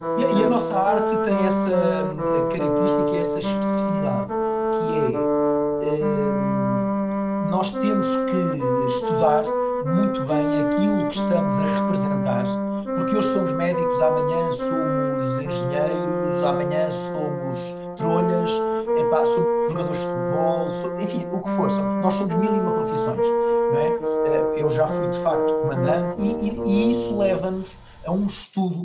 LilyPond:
\new Staff \with { instrumentName = "bassoon" } { \time 4/4 \tempo 4 = 70 e4 a8 g8 fis8 e8 d4 | g4 a4 d4 g4~ | g4 c'4 b8 a8 b8 c'8 | d'4 g2 c'4 |
b4 c'4 f2~ | f4 a4 ais4 f4~ | f4 g4 a4 ais4 | dis4 f8 dis8 f8 dis,8 ais,4 | }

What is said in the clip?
E, e a nossa arte tem essa hum, característica, essa especificidade, que é um, nós temos que estudar muito bem aquilo que estamos a representar, porque hoje somos médicos, amanhã somos engenheiros, amanhã somos trolhas, epá, somos jogadores de futebol, enfim, o que for, nós somos mil e uma profissões, não é? Eh, eu já fui de facto comandante e, e, e isso leva-nos a um estudo